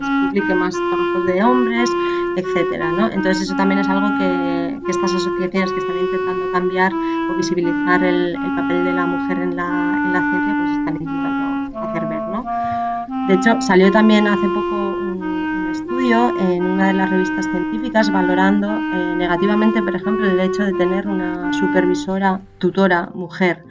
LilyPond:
\new Staff \with { instrumentName = "clarinet" } { \time 4/4 \tempo 4 = 87 cis'8 dis'8 f'4 fis'8 f'4 fis'8 | f'8 dis'8 cis'2 f'4 | fis'2 e'4 d'4 | cis'2 d'2 |
cis'4 a4 ais4 c'4 | f'2 dis'4 f'4 | dis'2 d'4 dis'4 | f'4 fis'4 f'8 dis'8 d'4 | }